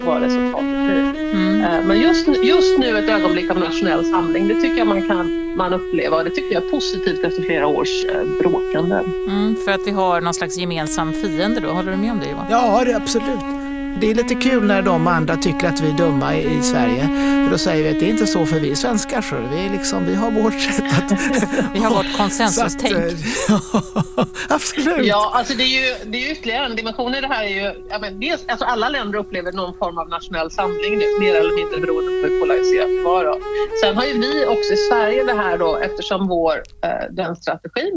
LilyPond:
\new Staff \with { instrumentName = "viola" } { \time 4/4 \tempo 4 = 53 b8 cis'8 dis'8 e'8 fis'8 dis'8 e'4~ | e'4 fis'2.~ | fis'4. dis'4 cis'4.~ | cis'8 b4 cis'4 b8 cis'8 dis'8~ |
dis'8 cis'2.~ cis'8~ | cis'8 fis'2.~ fis'8~ | fis'2. gis'4 | fis'4. gis'16 a'16 gis'2 | }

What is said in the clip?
vad resultatet blir. Mm. Eh, men just, just nu ett ögonblick av nationell samling, det tycker jag man kan man uppleva och det tycker jag är positivt efter flera års eh, bråkande. Mm, för att vi har någon slags gemensam fiende då, håller du med om det Johan? Ja, det, absolut. Det är lite kul när de andra tycker att vi är dumma i, i Sverige. För då säger vi att det är inte så för vi är svenskar. Så vi, är liksom, vi har vårt sätt att... vi har vårt konsensustänk. Ja, absolut. Ja, alltså det är ju det är ytterligare en dimension i det här. Är ju, ja, men dels, alltså alla länder upplever någon form av nationell samling nu, mer eller mindre beroende på hur polariserat det var. Då. Sen har ju vi också i Sverige det här då, eftersom vår, eh, den strategin